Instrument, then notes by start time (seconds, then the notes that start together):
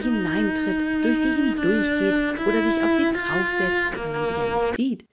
cello
0.00 D#4
1.57 D4
2.37 E4
3.14 F4
3.95 A#3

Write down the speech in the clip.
hineintritt, durch sie hindurchgeht oder sich auf sie draufsetzt, weil man sie ja nicht sieht,